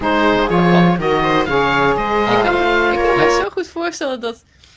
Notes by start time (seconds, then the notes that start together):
0.00 G#3 D#4 G#4 C5
0.48 F3 F4 C#5
0.98 D#3 F#4 A#4 D#5
1.23 C5
1.45 C#3 G#4 C#5 F5
1.96 G#3 C5 D#5
2.44 A3 F4 F5
2.95 A#3 A#4 C#5